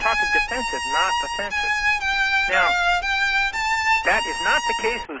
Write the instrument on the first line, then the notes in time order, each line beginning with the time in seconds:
violin
0.00 G#5
0.48 A#5
1.50 G#5
2.00 G5
2.52 F5
3.02 G5
3.52 A5
4.03 A#5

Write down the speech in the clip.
talking defensive, not offensive. Now, that is not the case with